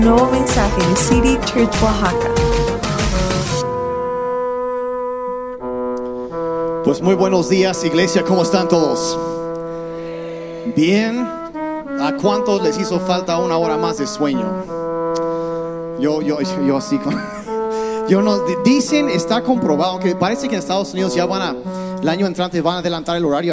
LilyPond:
\new Staff \with { instrumentName = "bassoon" } { \time 4/4 \tempo 4 = 86 b,4 b8 ais8 gis4 ais4 | gis8 fis8 b2. | b,4 e4 b,4 e4~ | e1 |
e'8 dis'8 cis'8 b8 a8 fis8 b8 a8 | gis8 fis8 e2~ e8 fis8 | gis4 a4 b4 e4 | fis4 cis4 b,4 fis4 | }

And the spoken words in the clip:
nuevo mensaje de City Church Oaxaca. Pues muy buenos días, iglesia, ¿cómo están todos? Bien. ¿A cuántos les hizo falta una hora más de sueño? Yo, yo, yo así con... Yo no, dicen, está comprobado que parece que en Estados Unidos ya van a, el año entrante van a adelantar el horario,